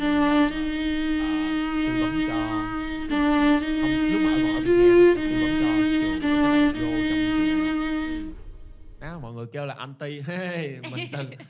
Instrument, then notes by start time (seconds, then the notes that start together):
viola
0.00 D4
0.50 D#4
3.10 D4
3.61 D#4
4.66 F4
5.16 D#4
6.22 D4
6.74 D#4